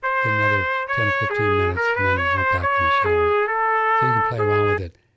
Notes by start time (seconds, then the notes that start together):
0.02 C5
0.87 C#5
1.29 G#4
1.75 A#4
1.95 B4
2.17 C#5
2.37 C5
2.62 C#5
3.04 G#4
3.47 A4
4.38 G#4